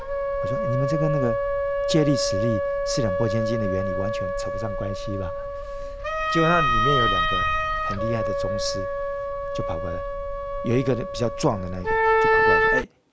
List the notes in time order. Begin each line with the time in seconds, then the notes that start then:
0.00 C#5
6.04 D#5
7.97 C#5
11.84 A4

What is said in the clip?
我说你们这个那个借力使力、四两拨千斤的原理完全扯不上关系吧？结果那里面有两个很厉害的宗师就跑过来，有一个比较壮的那个就跑过来说：“哎，